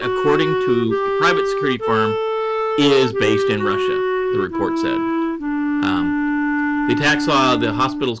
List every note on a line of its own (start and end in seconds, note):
0.00 0.87 F#4
0.87 1.77 G4
1.79 3.13 A4
3.13 3.57 G4
3.57 4.46 F#4
4.49 5.38 E4
5.38 8.06 D4